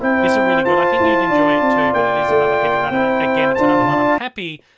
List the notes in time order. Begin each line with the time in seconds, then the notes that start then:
0.00 C4 E4 C5 G5
0.64 F4 A5
1.00 E4
1.28 D4 D5
1.61 C4
1.93 A#3 G5
2.28 A3
2.60 A#3
2.90 C4 E4 C5
3.54 D4 F4 A5
3.89 D5